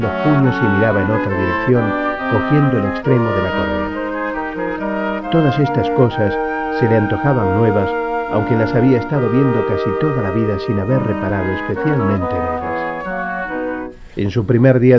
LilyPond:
<<
  \new Staff \with { instrumentName = "flute" } { \time 4/4 \tempo 4 = 138 fis'4 a'4 b'4 c''4 | d''4 dis''2 d''4 | dis''8 d''8 c''4 ais'4 dis''4 | f''2 g''2~ |
g''4 f''2.~ | f''4 dis''2.~ | dis''2 b'4 cis''4 | dis''4 cis''2 b'4 | }
  \new Staff \with { instrumentName = "oboe" } { \time 4/4 cis'4 fis'4. gis'8 a'4 | g'2~ g'8 gis'8 ais'4~ | ais'4. gis'8 g'8 gis'8 ais'4 | c''4 ais'2.~ |
ais'1~ | ais'1~ | ais'2 gis'4 fis'8 e'8 | dis'4 gis'4 fis'2 | }
  \new Staff \with { instrumentName = "clarinet" } { \time 4/4 a4 cis'4 d'4 e'4 | d'4 c'2 f'4 | dis'1~ | dis'4 d'4 dis'2~ |
dis'2. d'4~ | d'4 g'2.~ | g'4 dis'2 cis'4 | b2 ais4 dis'4 | }
  \new Staff \with { instrumentName = "bassoon" } { \time 4/4 fis2 b,4 a,4 | b,4 c4 c'4 ais8 gis8 | g4 gis4 dis8 f8 g4 | gis4 ais4 dis2~ |
dis4 ais2 ais,4~ | ais,4 dis2.~ | dis4 g4 gis4 ais4 | b4 e4 fis4 b,4 | }
>>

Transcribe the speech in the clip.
los puños y miraba en otra dirección cogiendo el extremo de la correa. Todas estas cosas se le antojaban nuevas, aunque las había estado viendo casi toda la vida sin haber reparado especialmente en ellas. En su primer día